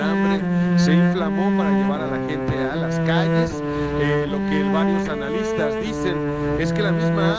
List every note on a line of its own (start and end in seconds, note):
0.00 0.39 G3
0.40 1.16 F3
1.16 1.94 G3
1.94 2.72 C3
2.72 3.50 E3
3.50 4.27 D3
4.27 5.05 G3
5.08 5.84 A3
5.84 6.61 D3
6.61 7.36 E3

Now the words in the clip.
hambre se inflamó para llevar a la gente a las calles. Eh, lo que varios analistas dicen es que la misma